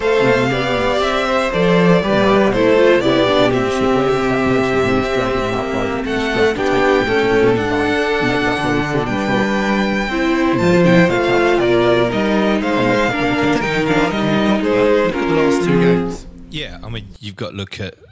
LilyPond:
<<
  \new Staff \with { instrumentName = "violin" } { \time 4/4 \tempo 4 = 119 f''2 e''4 d''4~ | d''4 c''4 d''4 e''4~ | e''1 | fis''4 g''2 fis''4~ |
fis''2 g''2~ | g''4 a''8 g''8 f''4 d''4 | dis''4 f''2 g''8 f''8 | dis''4 c''4 ais'4 gis'4 | }
  \new Staff \with { instrumentName = "violin" } { \time 4/4 c''4 d''4. c''4. | b'4 a'4 g'2~ | g'1 | a'4 g'4 a'2~ |
a'2 b'2 | c''2. ais'4~ | ais'4 c''4 ais'2~ | ais'4 gis'4 f'2 | }
  \new Staff \with { instrumentName = "viola" } { \time 4/4 a'4 g'2 a'4 | g'4 e'8 f'8 e'8 d'8 c'4~ | c'1~ | c'4 d'4 a4 d'4~ |
d'1 | e'4 f'8 e'8 f'2 | dis'2 d'4 dis'8 d'8 | dis'2 cis'4 c'4 | }
  \new Staff \with { instrumentName = "cello" } { \time 4/4 a4 b4 c'4 f4 | g4 a4 b4 c'4 | c2 c'4 ais4 | a4 b4 cis'4 d'4~ |
d'4 d4 g2 | c'4 f4 a4 ais4 | g4 gis4 ais4 dis4 | g4 gis4 ais4 f4 | }
>>